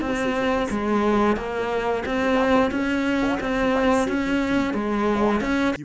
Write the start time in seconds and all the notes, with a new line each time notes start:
0.00 C4
0.70 G#3
1.36 A#3
2.05 C4
2.71 C#4
3.40 C4
4.07 C#4
4.73 G#3
5.40 C#4